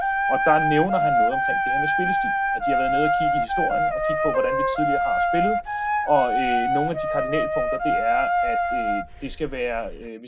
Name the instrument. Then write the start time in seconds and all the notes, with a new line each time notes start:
flute
0.00 G5
0.87 F5
1.30 G5
2.59 F5
3.48 G5
3.69 F5
3.90 D#5
4.33 C5
4.75 F5
5.65 G#5
6.05 F#5
6.93 D#5
7.78 F5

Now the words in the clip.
Og der nævner han noget omkring det her med spillestil. At de har været nede og kigge i historien, og kigge på, hvordan vi tidligere har spillet. Og øh, nogle af de kardinalpunkter, det er, at øh, det skal være, øh, vi